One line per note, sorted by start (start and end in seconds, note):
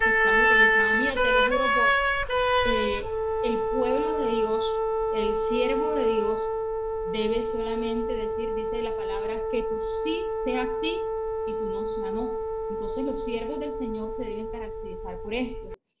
0.00 1.12 A4
1.15 1.50 B4
1.50 2.25 C#5
2.29 3.02 B4
3.02 15.74 A4